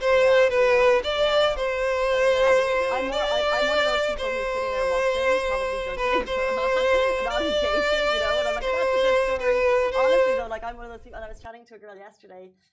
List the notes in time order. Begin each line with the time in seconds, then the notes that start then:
0.00 C5
0.49 B4
1.03 D5
1.56 C5
3.11 D5
4.17 C5
5.96 B4
6.26 C5
7.29 D5
8.60 C5
9.39 B4
9.91 C5